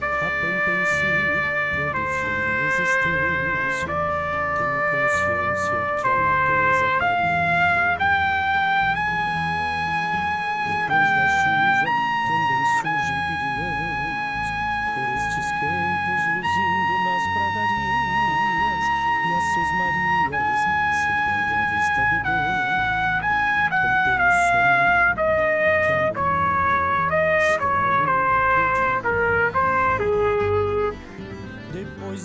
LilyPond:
\new Staff \with { instrumentName = "trumpet" } { \time 4/4 \tempo 4 = 62 d''2 c''2 | d''2~ d''16 c''4 f''8.~ | f''16 g''4 gis''2 g''8.~ | g''16 ais''4 gis''2~ gis''8.~ |
gis''4 ais''2.~ | ais''4 gis''2 fis''4 | gis''8 fis''8 f''4 dis''4 cis''4 | dis''8 cis''8 c''4 ais'8 c''8 gis'4 | }